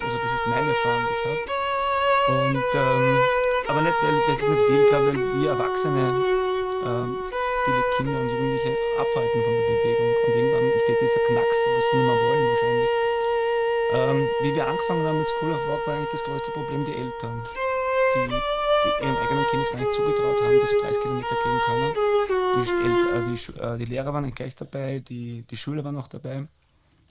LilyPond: \new Staff \with { instrumentName = "violin" } { \time 4/4 \tempo 4 = 82 ais'2 cis''4. b'8~ | b'4 ais'4 gis'4 fis'4~ | fis'2 b'4 ais'4~ | ais'1~ |
ais'1~ | ais'1 | c''4 d''4 ais'4 gis'4~ | gis'4 ais'4 gis'8 fis'8 f'4 | }